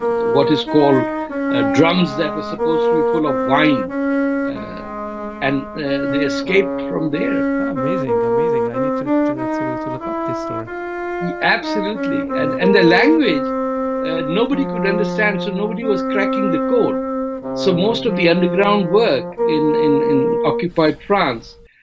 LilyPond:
\new Staff \with { instrumentName = "bassoon" } { \time 4/4 \tempo 4 = 93 ais4 dis'4 cis'4 gis4 | ais4 c'4 cis'4 gis4~ | gis4 cis'4 cis4 cis'4 | c'8 ais4 c'8 d'8 dis'4 e'8~ |
e'8 f'4. dis'8 cis'8 c'8 ais8~ | ais8 c'2 f4.~ | f8 c'2~ c'8 c4 | f2 ais2 | }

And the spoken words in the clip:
what is called uh, drums that were supposed to be full of wine and uh, they escaped from there Ah, amazing. Amazing. I need to, to to to look up this story. Yeah, absolutely and and the language uh, nobody could understand so nobody was cracking the code so most of the underground work in in, in occupied france